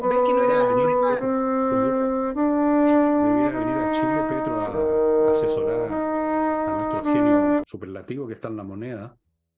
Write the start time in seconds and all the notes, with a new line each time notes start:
0.00 B3
1.18 C4
2.34 D4
3.52 D#4
4.72 D#3
5.88 D#4
7.03 D4